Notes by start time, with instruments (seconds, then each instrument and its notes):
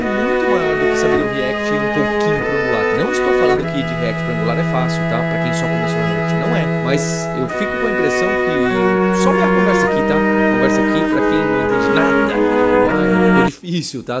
0.00 cello B3 F#4, saxophone B4, trumpet D#5
0.59 cello A3
1.21 cello G#3 G#4
2.38 cello B3 A4
2.98 cello F#4
3.58 cello E3 G#4, trumpet E5
7.48 cello B3 F#4, trumpet D#5
8.69 cello F#3, saxophone A#4, trumpet C#5
9.31 cello F4
9.86 cello G3 D#4, trumpet D#5
11.09 cello G#3, saxophone G#4, trumpet B4
11.70 cello C#4, trumpet A#4
12.28 cello B3, saxophone D#4, trumpet G#4
12.89 cello F#3 A#3, trumpet A#4